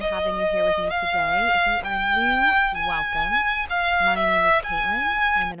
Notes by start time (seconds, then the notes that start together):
0.00 D#5
0.90 F5
1.84 G5
2.74 G#5
3.70 F5
4.16 E5
4.63 G#5